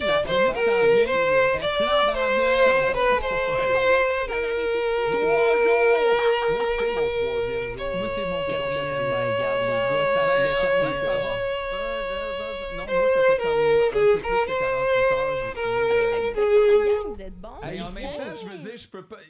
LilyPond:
\new Staff \with { instrumentName = "violin" } { \time 4/4 \tempo 4 = 112 d''8 c''8 ais'4 c''4 d''4 | c''4. b'8 c''2 | ais'1~ | ais'2~ ais'8 cis''4.~ |
cis''1~ | cis''1 | c''4 ais'4 gis'8 ais'8 c''4~ | c''4 ais'4. gis'4. | }